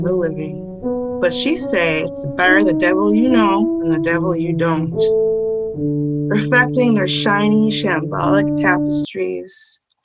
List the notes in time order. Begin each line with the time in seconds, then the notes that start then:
0.00 F#3
0.82 B3
1.60 C#4
2.46 D#4
3.28 E4
4.09 E3
4.94 A3
5.74 D3
8.22 D4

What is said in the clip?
the living, but she say it's better the devil you know than the devil you don't. Reflecting their shiny, shambolic tapestries,